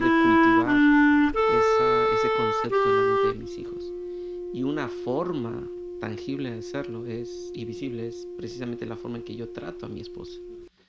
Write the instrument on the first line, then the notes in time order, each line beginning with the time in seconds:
clarinet
0.00 E4
0.65 D4
1.33 A4
2.70 G4
3.33 F4